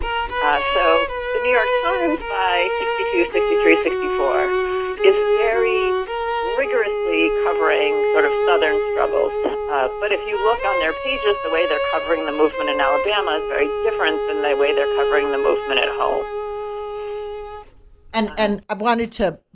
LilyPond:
\new Staff \with { instrumentName = "violin" } { \time 4/4 \tempo 4 = 109 ais'8 b'8 cis''4 b'2 | ais'2 gis'4 fis'4~ | fis'4 gis'4 fis'4 ais'4 | gis'1~ |
gis'2~ gis'8. ais'8 c''8 cis''16~ | cis''2~ cis''8. c''4 gis'16~ | gis'1~ | gis'1 | }